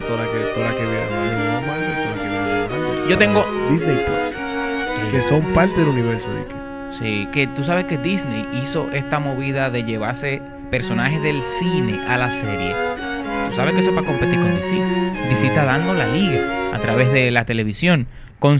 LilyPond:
<<
  \new Staff \with { instrumentName = "violin" } { \time 4/4 \tempo 4 = 111 dis''2 f''4 g''4 | f''4 dis''2 f''4 | fis''4. gis''8 ais''2 | gis''1~ |
gis''1 | ais''2 gis''4 f''4 | fis''8 f''8 ais''4 gis''4 ais''4 | gis''4 fis''4 f''4 dis''4 | }
  \new Staff \with { instrumentName = "violin" } { \time 4/4 ais'4 c''4. ais'4.~ | ais'8 gis'8 fis'4 b'8 ais'8 gis'4 | ais'4 b'4 ais'8 b'8 cis''4~ | cis''1~ |
cis''1~ | cis''1~ | cis''8 b'8 ais'4 cis''2 | c''4 ais'4 gis'8 ais'8 c''4 | }
  \new Staff \with { instrumentName = "viola" } { \time 4/4 g'2 f'8 d'8 dis'4 | d'4 dis'4 gis'8 fis'8 f'8 dis'8 | cis'4 dis'8 f'8 fis'2 | f'1~ |
f'1 | fis'2. gis'4 | cis'4 fis'4 f'4 fis'8 f'8 | dis'4 cis'8 dis'8 f'8 fis'8 gis'4 | }
  \new Staff \with { instrumentName = "cello" } { \time 4/4 dis'8 d'8 c'8 ais8 gis8 ais8 dis4 | ais4 b8 ais8 gis4 cis'8 b8 | ais4 b4 fis8 gis8 ais8 b8 | cis'1~ |
cis'1 | fis8 gis8 ais8 fis8 cis'4. b8 | ais8 gis8 fis4 cis16 f8. fis4 | gis4 ais8 c'8 cis'4 gis4 | }
>>